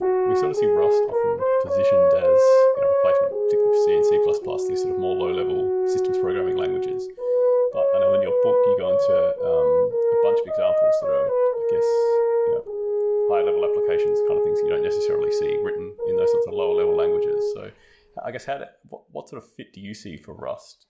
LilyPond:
\new Staff \with { instrumentName = "horn" } { \time 4/4 \tempo 4 = 109 fis'4 gis'4 ais'8 c''8 cis''4 | c''4 cis''4 gis'2 | fis'1~ | fis'4 b'4 cis''4 b'4 |
cis''4 b'4 ais'4 dis''4 | cis''8 b'8 ais'2 gis'4~ | gis'1~ | gis'4 ais'4 gis'2 | }